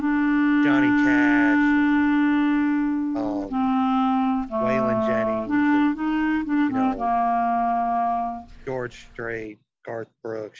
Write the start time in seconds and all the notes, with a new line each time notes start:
0.00 D4
3.48 C4
4.48 A3
5.47 D4
5.94 D#4
6.45 D4
6.69 C4
6.97 A#3